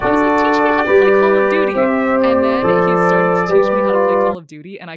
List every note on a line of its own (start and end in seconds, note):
0.00 0.88 D4
0.00 0.87 F#4
0.00 0.86 A4
0.00 1.72 D5
0.86 1.74 G3
0.86 2.61 G4
0.86 1.73 B4
1.73 2.61 C4
1.73 3.47 C5
1.73 2.20 E5
2.21 4.35 D5
2.62 3.48 F3
2.62 3.49 A4
3.48 4.35 G3
3.48 3.93 G4
3.48 4.35 B4
3.93 4.35 F4